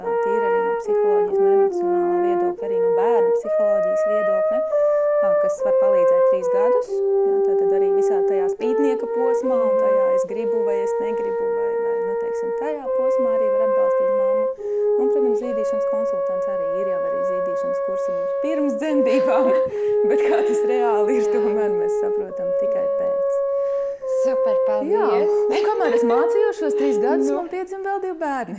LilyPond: \new Staff \with { instrumentName = "horn" } { \time 4/4 \tempo 4 = 70 ais'4 gis'8 g'8 f'4 ais'4 | dis''4. d''4 c''4 b'8 | g'2 a'8 ais'8 c''4 | ais'2. c''4~ |
c''4 gis'4 cis''2~ | cis''2 c''4 gis'4~ | gis'2 cis''2 | c''4 gis'4 ais'4 gis'4 | }